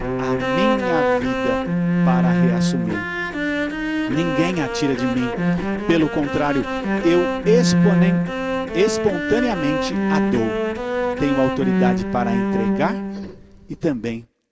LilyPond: \new Staff \with { instrumentName = "cello" } { \time 4/4 \tempo 4 = 145 c4 c'4 b4 c'4 | f2. f'4 | d'4 dis'4 c'4 ais4 | c'8 ais8 f8 g8 gis8 ais8 c'8 cis'8 |
c'8 g8 c'4 f2 | c'4 a4 d'4 c'4 | g4 a4 b4 c'4 | fis4 g2. | }